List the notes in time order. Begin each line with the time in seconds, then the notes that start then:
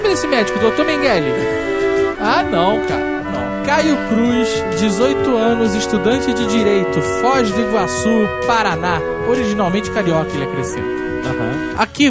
0.00 B3 F#4 B4 D5
1.07 C#4 E4 A4 E5
1.63 G4
2.14 D4 F#4 F#5
3.22 G3 B4 E5
4.27 A3 C#4 A4
4.84 G4
5.33 A#3 F#4
5.40 F#5
6.46 E5
7.49 B3 D#5
8.56 E3 G#4 C#5
9.65 F#3 A#3 F#4
10.69 B2 D#4 B4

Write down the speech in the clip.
nome desse médico? Doutor Mengele. Ah, não, cara, não. Caio Cruz, 18 anos, estudante de Direito, Foz do Iguaçu, Paraná. Originalmente carioca, ele acrescenta. Aham. Aqui